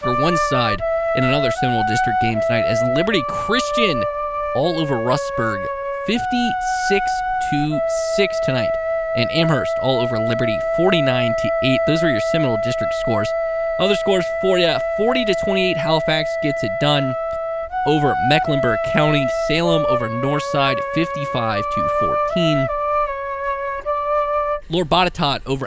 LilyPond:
\new Staff \with { instrumentName = "flute" } { \time 4/4 \tempo 4 = 78 d''4 e''4 fis''4 e''4 | d''2 cis''2 | fis''2 e''2~ | e''1~ |
e''1~ | e''2. fis''4 | e''4. d''8 cis''2 | d''4 e''8 d''8 cis''4 d''4 | }